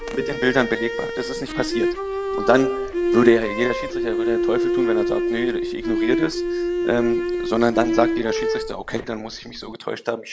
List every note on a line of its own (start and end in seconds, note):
0.00 1.45 A#4
1.47 1.70 D#4
1.70 1.94 F4
1.94 2.91 G4
2.93 3.41 F4
3.41 3.90 C5
3.90 5.83 F4
5.83 6.31 E4
6.32 7.73 F4
7.73 8.21 E4
8.24 8.73 A4